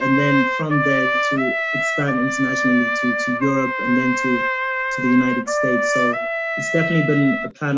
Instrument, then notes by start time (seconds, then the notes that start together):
trumpet
0.00 C5
0.69 D5
1.37 E5
2.06 D5
3.41 C5
5.46 D5
6.12 E5